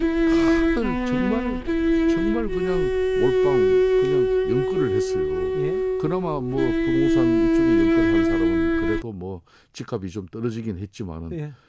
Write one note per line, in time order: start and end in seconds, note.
0.00 0.81 E4
0.81 1.63 B3
1.66 2.47 E4
2.47 6.56 F#4
6.56 9.02 E4